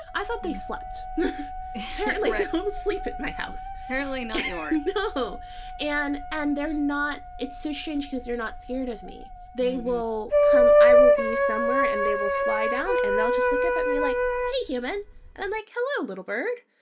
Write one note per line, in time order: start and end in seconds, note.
0.00 10.29 F#5
10.31 11.16 D5
11.16 12.85 C#5
12.85 14.57 B4